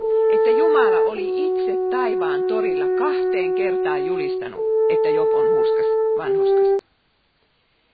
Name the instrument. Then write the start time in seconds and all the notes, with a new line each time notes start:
horn
0.00 A4
1.15 F#4
4.55 A4
6.24 G4